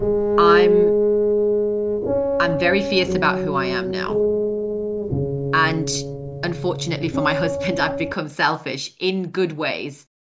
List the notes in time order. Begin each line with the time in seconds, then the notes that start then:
0.00 G#3
2.05 C#4
3.06 F#3
4.07 G#3
5.11 C#3
7.13 C#4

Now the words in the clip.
I'm, I'm very fierce about who I am now. And unfortunately for my husband, I've become selfish in good ways